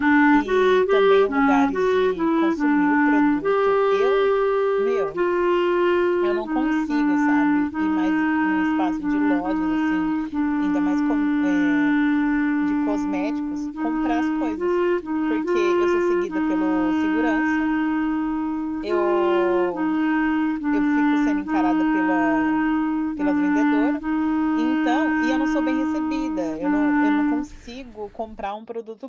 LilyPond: \new Staff \with { instrumentName = "clarinet" } { \time 4/4 \tempo 4 = 70 d'8 fis'8 g'8 cis'8 fis'8 e'8 d'4 | g'2 f'4. dis'8 | d'4 dis'4. d'8 dis'4 | d'1 |
dis'4 f'8 dis'8 f'4 dis'4~ | dis'2 f'4 dis'4 | d'4 dis'2 d'4 | dis'2. d'4 | }